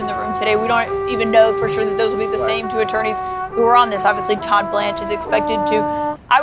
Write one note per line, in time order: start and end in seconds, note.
0.00 0.87 F#4
0.87 2.62 G4
2.62 3.50 F#4
3.51 3.94 G4
3.94 4.38 F#4
4.38 5.26 E4
5.28 6.16 D4